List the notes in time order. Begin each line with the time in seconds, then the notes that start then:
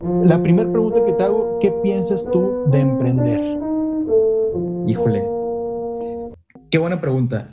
0.01 F3
0.89 A#3
2.25 B3
2.70 C4
3.17 D4
3.60 D#4
4.07 A3
4.53 F3
4.95 A#3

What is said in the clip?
La primera pregunta que te hago, ¿qué piensas tú de emprender? Híjole, qué buena pregunta.